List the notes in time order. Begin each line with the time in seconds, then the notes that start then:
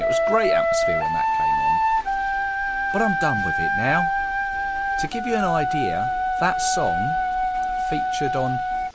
0.00 E5
1.00 A5
2.04 G5
5.09 F#5